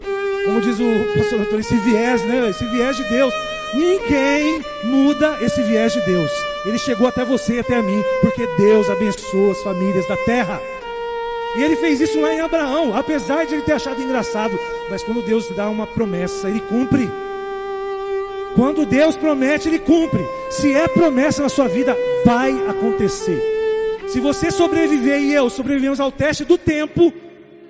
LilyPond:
\new Staff \with { instrumentName = "violin" } { \time 4/4 \tempo 4 = 75 g'4 gis'4 ais'4 dis''4~ | dis''4 ais'8 c''16 d''2~ d''16~ | d''4. c''4 b'4 c''8~ | c''4. ais'4. a'8 ais'8~ |
ais'1 | g'1~ | g'4 c''2 b'4 | g'4 a'4 g'2 | }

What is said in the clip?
Como diz o pastor Antônio, esse viés, né? Esse viés de Deus. Ninguém muda esse viés de Deus. Ele chegou até você e até a mim, porque Deus abençoa as famílias da terra. E ele fez isso lá em Abraão, apesar de ele ter achado engraçado, mas quando Deus dá uma promessa, ele cumpre. Quando Deus promete, ele cumpre. Se é promessa na sua vida, vai acontecer. Se você sobreviver e eu sobrevivemos ao teste do tempo,